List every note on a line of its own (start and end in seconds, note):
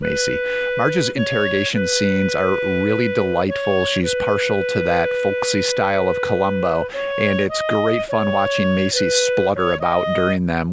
0.01 1.15 B4
1.15 1.73 C#5
1.74 3.47 B4
3.48 4.02 C#5
4.02 6.91 B4
6.93 7.48 C#5
7.48 8.06 D#5
8.08 8.93 C#5
8.93 9.51 B4
9.55 9.79 C#5
9.79 10.37 D#5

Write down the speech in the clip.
Macy. Marge's interrogation scenes are really delightful. She's partial to that folksy style of Columbo, and it's great fun watching Macy splutter about during them.